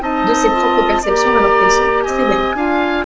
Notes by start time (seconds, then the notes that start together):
0.00 C4 D#4 D#5 A5
0.51 F4
1.01 A#3 G4 D5 A#5
2.02 C4 D#5 G#5
2.54 D4 F4 F5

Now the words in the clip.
de ses propres perceptions alors qu'elles sont très belles.